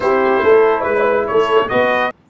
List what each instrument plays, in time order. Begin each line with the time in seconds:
0.00 tuba C4, trombone E4, horn G4, trumpet C5
0.43 tuba A3, horn A4
0.83 tuba G#3, trumpet B4, horn B4
1.27 tuba A3, horn A4, trumpet C#5
1.68 tuba B3, trombone F#4, horn B4, trumpet D#5